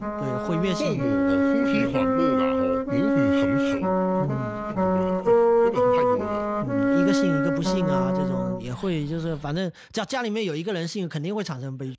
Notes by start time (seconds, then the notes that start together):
0.00 G#3
0.95 C#4
1.91 C4
2.85 C#4
3.80 F#3
4.26 G#3
4.74 F#3
5.24 A#3
5.73 B3
6.17 G#3
6.65 C#4
7.64 F#3